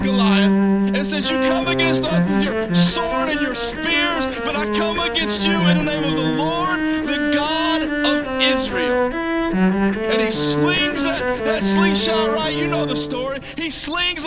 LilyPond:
\new Staff \with { instrumentName = "cello" } { \time 4/4 \tempo 4 = 145 g2. c'4 | c4 f8 g8 a8 f8 ais8 c'8 | d'8 ais8 dis'8 d'8 c'8 ais8 gis4 | ais8 gis8 g8 f8 dis2 |
dis'4 d'4 dis'4 d'4 | c'4 b4 e'4 fis8 g8 | a4 d4 d'8 cis'8 b8 a8 | g4 a4 d2 | }